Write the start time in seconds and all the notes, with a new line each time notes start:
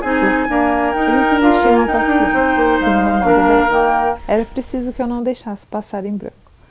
0.00 C4 D#4 G#4 G#5
0.48 A#3 D4 A#4
0.93 D#4 G5
1.40 D4 F4 F5
1.61 A#3
1.76 G#5
1.87 D#4 G5
2.06 D4
2.33 C4 C5
2.55 A#3
2.80 G#3 F5
3.22 A#3 D4 A#4
3.68 D#3 A#3 G5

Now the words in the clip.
Lacan. Eles me enchiam a paciência, segundo a moda da época. Era preciso que eu não deixasse passar em branco.